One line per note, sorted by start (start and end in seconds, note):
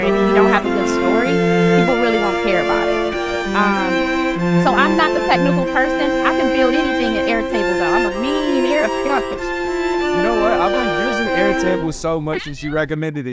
0.00 0.63 G3
0.00 0.61 A#3
0.00 0.63 G4
0.00 0.64 E5
0.61 1.25 A3
0.61 1.23 C4
0.61 1.26 F4
0.61 3.11 F5
1.25 1.88 F3
1.25 3.77 F4
1.25 1.87 A4
1.87 2.49 A#3
1.87 3.75 D5
2.49 3.12 A3
3.11 3.45 A#3
3.11 4.36 G5
3.45 3.75 G3
3.75 4.35 C4
3.75 4.40 E4
3.75 10.00 C5
4.35 4.66 F3
4.35 5.62 F4
4.35 5.64 A5
4.66 4.98 G3
5.00 5.31 A3
5.33 5.64 F3
5.62 7.50 C4
5.62 7.49 E4
5.62 7.51 G5
7.49 8.12 F4
7.49 8.13 F4
7.49 8.10 A5
8.10 9.38 E4
8.10 8.45 G4
8.10 9.35 A#5
8.45 8.76 F4
8.77 9.39 G4
9.38 9.67 F4
9.38 11.25 F4
9.38 10.62 A5
9.67 9.98 E4
10.00 10.33 D4
10.00 11.25 D5
10.33 10.62 C4
10.62 11.24 A#3
10.62 11.88 G5
11.25 11.91 C4
11.25 11.88 E4
11.25 11.56 C5
11.57 11.88 A#4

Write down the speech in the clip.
And if you don't have a good story, people really won't care about it. Um, so I'm not the technical person. I can build anything in Airtable though. I'm a mean Airtable. You know what? I've been using Airtable so much since you recommended it.